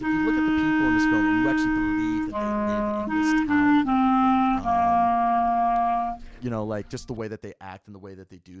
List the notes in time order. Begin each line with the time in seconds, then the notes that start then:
0.00 D#4
2.30 G#3
3.07 D#4
3.46 D4
3.84 C4
4.63 A#3